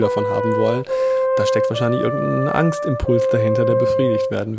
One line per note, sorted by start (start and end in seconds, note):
0.00 0.85 B4
0.87 1.73 C5
1.73 3.03 D5
3.04 4.34 C5